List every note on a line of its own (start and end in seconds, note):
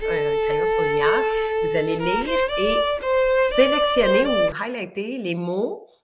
0.00 1.99 A4
1.99 2.24 A#4
2.26 2.48 C5
2.48 2.99 D5
3.01 3.51 C5
3.51 4.01 D5
4.01 4.25 C5
4.25 4.50 D5